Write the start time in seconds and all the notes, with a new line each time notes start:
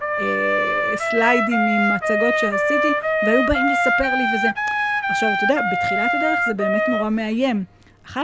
0.00 D5
0.99 E5
1.50 F5
2.01 D#5
2.51 D5
3.02 D#5
3.53 F5
4.02 G5
4.55 G#5
5.02 G5
5.55 F5
6.58 D#5